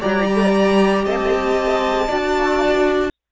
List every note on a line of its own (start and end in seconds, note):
0.00 1.06 G3
0.00 2.07 G4
0.00 1.04 D5
0.00 1.05 A#5
1.04 2.09 C4
1.04 2.06 D#5
1.04 3.10 A5
2.06 3.10 D4
2.06 3.10 F#4
2.06 3.10 D5